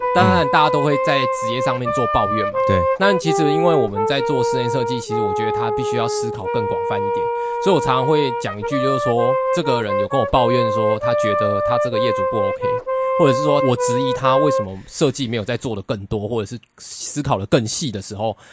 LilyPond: \new Staff \with { instrumentName = "saxophone" } { \time 4/4 \tempo 4 = 131 b'2 c''2 | d''4. c''4 b'8 g'4~ | g'8 a'8 ais'2 gis'4~ | gis'2 ais'2~ |
ais'2~ ais'8 dis''16 ais'16 d''4 | c''4 ais'8 c''8 cis''8 c''4. | d''2 c''4. b'8 | c''2 b'4 c''4 | }